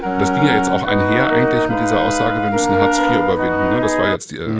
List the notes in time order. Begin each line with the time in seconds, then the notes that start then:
0.00 F#3 C#4 A#4 F#5
0.84 B3 D#4 F#4 D#5
1.28 A#3
1.68 G#3 B4 F5
2.49 A#3 D4 A#4
2.95 B3
3.32 D#4 F#4 D#5
3.80 G#4